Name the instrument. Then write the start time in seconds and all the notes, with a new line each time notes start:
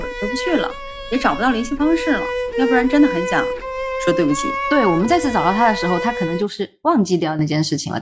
viola
0.00 B4
0.70 C#5
1.80 B4
2.52 A#4
2.86 B4
3.61 C5
4.29 C#5
5.00 B4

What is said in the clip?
回不去了，也找不到联系方式了。要不然真的很想。说对不起，对我们再次找到他的时候，他可能就是忘记掉那件事情了。